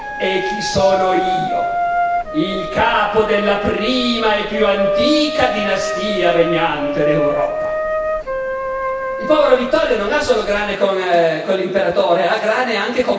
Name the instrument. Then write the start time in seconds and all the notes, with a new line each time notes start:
flute
0.00 G#5
0.76 F#5
1.48 F5
2.24 D#5
4.52 D5
5.21 D#5
6.75 D5
7.47 D#5
8.25 C5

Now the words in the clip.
e chi sono io. il capo della prima e più antica dinastia regnante d'Europa. Il povero Vittorio non ha solo grane con, eh, con l'imperatore, ha grane anche con